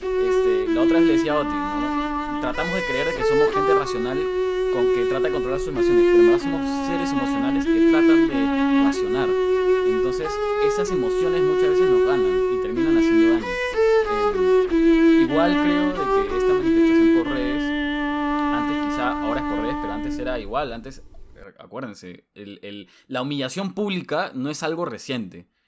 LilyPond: \new Staff \with { instrumentName = "viola" } { \time 4/4 \tempo 4 = 94 fis'4 e'4 d'2 | b'4 a'8 g'8 fis'2~ | fis'4 f'4 cis'2 | e'4 cis'4 fis'2 |
gis'4 fis'2. | e'4 b'8 a'8 gis'8 fis'8 e'4 | d'4 g'8 fis'8 e'4 d'4~ | d'1 | }